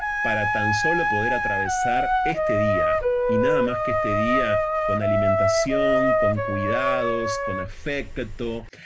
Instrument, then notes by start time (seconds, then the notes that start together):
flute
0.00 G#5
1.65 F#5
2.33 D#5
3.01 B4
3.66 D#5
5.00 E5
5.68 D#5
6.35 C#5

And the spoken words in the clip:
para tan solo poder atravesar este día y nada más que este día con alimentación, con cuidados, con afecto.